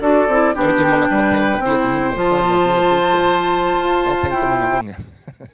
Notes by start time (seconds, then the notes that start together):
0.00 D4 F#4 A4 D5
0.27 C4 E4
0.54 B3 D4 G4 G5
1.09 G3 B4
1.58 C4 C5
1.64 E4
2.14 F3 F4 A5
3.79 F4
4.30 E4 G5